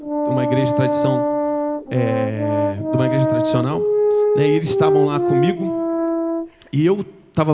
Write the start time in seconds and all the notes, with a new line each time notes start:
0.00 D4
1.85 C4
2.32 D4
2.75 D#4
3.69 G#4
4.65 G4
5.10 F4
5.55 E4